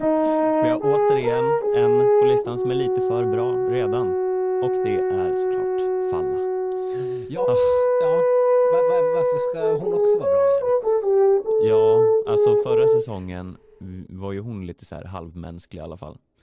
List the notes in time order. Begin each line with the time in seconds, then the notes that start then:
0.00 D#4
0.80 G#4
1.23 A#4
1.61 G#4
2.45 F#4
7.35 B4
9.59 A4
9.82 G#4
10.20 C#5
10.61 B4
10.83 A4
11.02 G4
11.44 A4
12.25 G#4
12.66 A4